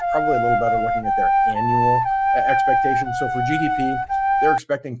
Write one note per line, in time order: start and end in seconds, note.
0.00 1.02 F5
1.02 1.53 G5
1.54 2.04 A5
2.04 3.04 G5
3.04 4.05 F#5
4.08 4.58 G5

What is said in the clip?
probably a little better looking at their annual uh, expectations. So for GDP, they're expecting